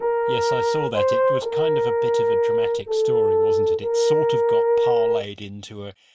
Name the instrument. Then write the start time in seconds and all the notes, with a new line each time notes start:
horn
0.00 A#4
0.93 C5
1.42 A#4
2.86 A4
3.81 A#4